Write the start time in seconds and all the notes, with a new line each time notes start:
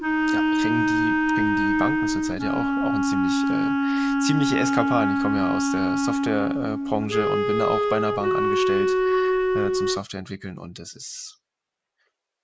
0.00 D#4
2.36 C#4
7.08 G#4
8.20 F#4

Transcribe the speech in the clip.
ja, bringen die, bringen die Banken zurzeit ja auch, auch ein ziemlich, äh, ziemliche Eskapaden. Ich komme ja aus der Softwarebranche äh, und bin da auch bei einer Bank angestellt äh, zum Software entwickeln und das ist,